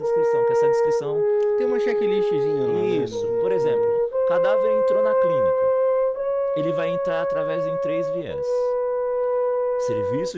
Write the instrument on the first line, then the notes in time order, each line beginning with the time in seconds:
horn
0.00 A#4
1.02 G#4
3.11 A#4
4.11 C5
6.15 C#5
8.28 B4